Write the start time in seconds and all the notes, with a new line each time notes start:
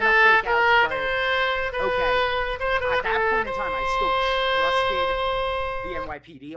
0.00 A4
0.45 A#4
0.90 C5
1.72 B4
2.59 C5
2.80 B4
3.04 A4
3.45 C5